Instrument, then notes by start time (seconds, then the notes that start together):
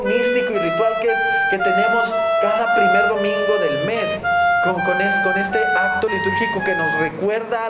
clarinet
0.04 B4
0.53 E5
1.06 G5
1.58 F5
2.09 E5
2.64 F5
3.13 D5
3.93 D#5
4.22 F5
4.75 G5
5.50 F#5
6.06 A#5
6.58 G#5